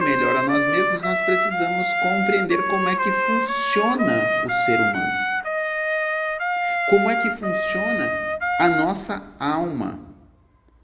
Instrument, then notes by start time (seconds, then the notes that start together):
trumpet
0.00 C5
0.48 D5
1.02 E5
1.50 F5
2.49 C#5
2.98 C5
3.47 C#5
3.98 D#5
4.48 F5
4.94 F#5
5.44 D#5
6.39 F5
7.42 D#5
8.40 F5